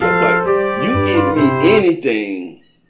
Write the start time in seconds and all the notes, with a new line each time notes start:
0.00 F3 A4 C5 F5
0.44 G3 G4 D5
0.92 G2 B4
1.15 F4
1.35 C3 E4 G4 C5